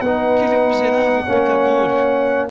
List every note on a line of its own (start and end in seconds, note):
0.00 1.24 B3
0.00 1.26 D#4
0.00 1.25 B4
0.00 2.48 F#5
1.25 2.49 A#3
1.25 2.49 C#4
1.25 2.48 C#5